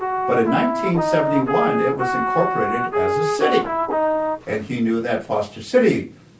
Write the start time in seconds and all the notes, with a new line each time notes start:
0.00 F#4
0.45 E4
0.97 D#4
1.46 G#4
1.98 F#4
2.92 G#4
3.40 F#4
3.65 E4
3.91 D#4